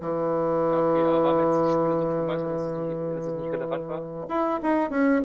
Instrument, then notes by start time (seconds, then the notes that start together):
bassoon
0.00 E3
4.28 E4
4.62 D#4
4.90 C#4